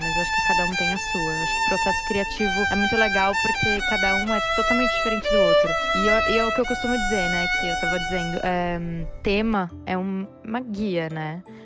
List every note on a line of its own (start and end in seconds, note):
0.00 0.71 A5
0.72 0.95 G5
0.95 2.37 A5
2.38 3.32 G5
3.33 3.54 A5
3.54 3.78 G5
3.79 4.26 F#5
4.26 5.21 E5
5.24 5.66 D5
5.66 6.61 E5
6.63 8.52 F#5